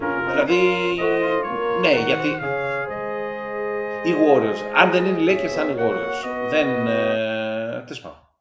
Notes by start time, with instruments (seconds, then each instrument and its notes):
0.00 tuba A#3, trombone C#4, horn F4, trumpet A#4
0.26 tuba C4, trombone D#4
0.46 tuba C#4, trombone F4, horn A#4, trumpet F5
0.97 tuba A3, trombone F#4, horn C5, trumpet D#5
1.22 trombone F4
1.42 tuba A#3, horn A#4, trumpet C#5
1.92 tuba D#3, trombone F#4, trumpet F#5
2.16 horn C5
2.39 tuba C#3, trombone G#4, horn C#5, trumpet F5
2.85 tuba G#3, horn C5, trumpet D#5
5.27 tuba C#4, horn C#5, trumpet E5
5.51 tuba B3
5.76 tuba A#3, trombone F#4, trumpet F#5
6.23 tuba B3, horn B4, trumpet D#5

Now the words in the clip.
Δηλαδή, ναι, γιατί οι Warriors, αν δεν είναι οι Lakers, θα είναι οι Warriors. Δεν, ε, τέλος πάντων,